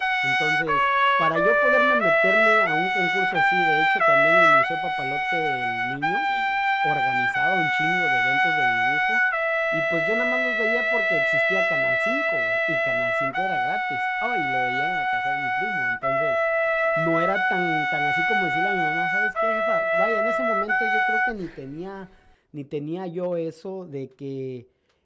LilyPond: \new Staff \with { instrumentName = "trumpet" } { \time 4/4 \tempo 4 = 90 fis''4 cis''4 d''4 e''4 | fis''4 g''4 e''4 fis''4~ | fis''4 g''2 fis''4~ | fis''2 e''2~ |
e''1 | fis''1 | e''2 fis''2~ | fis''4 e''2 fis''4 | }